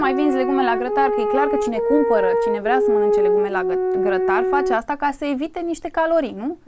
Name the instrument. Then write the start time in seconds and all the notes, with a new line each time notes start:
horn
0.00 F#4
0.85 G#4
1.74 A#4
2.61 G#4
3.48 F#4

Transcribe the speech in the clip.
mai vinzi legume la grătar? Că e clar că cine cumpără, cine vrea să mănânce legume la gă- grătar, face asta ca să evite niște calorii, nu?